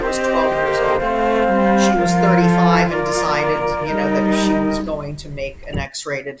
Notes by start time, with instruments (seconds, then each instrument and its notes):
0.00 cello C4 G4, flute C5 D#5
0.53 cello A#3
0.98 cello A3 C4, flute F5
1.47 cello G3
1.95 cello F3 F4, flute A#4
2.40 flute A4
2.89 cello A#3, flute A#4 D5
3.86 cello G3 D#4, flute D#5